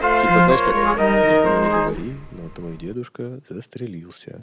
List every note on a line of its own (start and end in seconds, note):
0.00 0.26 A3
0.00 0.97 F4
0.00 0.72 C5
0.00 0.49 F5
0.29 0.52 F3
0.49 0.73 A#3
0.49 0.97 C#5
0.73 0.97 G#3
0.73 0.85 A#4
0.85 0.96 G#4
0.96 1.22 G3
0.96 1.94 D#4
0.96 1.68 A#4
0.96 1.45 D#5
1.23 1.45 D#3
1.45 1.93 G#3
1.45 1.93 C5
1.70 1.94 G#4